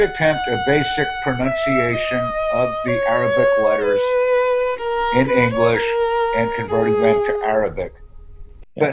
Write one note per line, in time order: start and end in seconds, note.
0.00 1.43 F#5
1.44 1.91 E5
1.91 2.87 D#5
2.87 3.82 C#5
3.82 4.77 B4
4.77 5.25 A#4
5.26 5.50 B4
5.51 5.73 C#5
5.73 6.67 A#4
6.67 7.62 G#4